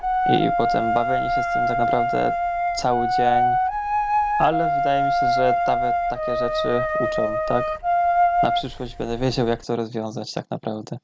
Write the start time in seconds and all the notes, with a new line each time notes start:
0.00 F#5
0.38 F5
2.86 F#5
3.68 G#5
4.51 F5
6.13 D#5
7.82 F5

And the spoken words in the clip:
i potem bawienie się z tym tak naprawdę cały dzień. Ale wydaje mi się, że nawet takie rzeczy uczą, tak? Na przyszłość będę wiedział, jak to rozwiązać tak naprawdę.